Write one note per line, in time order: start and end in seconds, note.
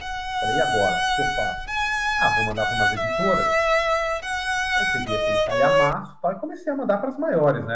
0.00 1.67 F#5
1.67 2.51 G#5
2.56 2.96 F#5
2.96 4.21 E5
4.21 5.06 F#5
5.07 5.49 D#5
5.49 5.91 C#5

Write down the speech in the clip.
falei, e agora? O que, que eu faço? Ah, vou mandar para umas editoras. Aí peguei aquele calhamaço tal, e comecei a mandar para as maiores, né?